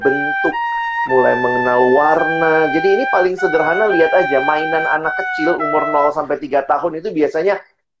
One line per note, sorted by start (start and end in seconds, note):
0.00 0.52 G5
0.52 1.08 A#5
1.08 2.17 A5
2.17 3.30 G5
3.37 3.89 F#5
3.89 5.01 G5
5.02 5.58 F#5
5.58 6.15 E5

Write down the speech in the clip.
bentuk, mulai mengenal warna. Jadi ini paling sederhana lihat aja mainan anak kecil umur 0 sampai 3 tahun itu biasanya